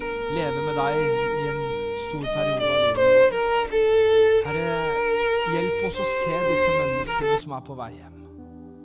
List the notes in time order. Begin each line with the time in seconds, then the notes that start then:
0.00 A#4
2.23 D#5
2.59 D5
2.96 C5
3.31 A#4
3.71 A4
4.44 A#4
5.94 C5
7.06 A#4
7.21 A4